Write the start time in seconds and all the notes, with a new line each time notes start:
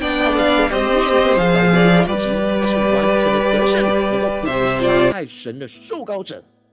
0.00 B3 D4 D5 G5
0.37 F5
0.70 C4 G4 C5 D#5
1.36 F3 G#4 F5
1.74 D5
2.06 G3 G4 B4 D5
4.45 C3 C5 E5
4.80 F4 D5